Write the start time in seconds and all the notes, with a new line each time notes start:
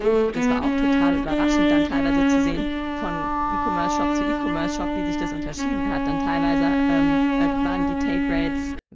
0.00 A3
0.35 B3
0.62 C#4
1.29 D4
1.90 C#4
2.56 D4
5.56 C#4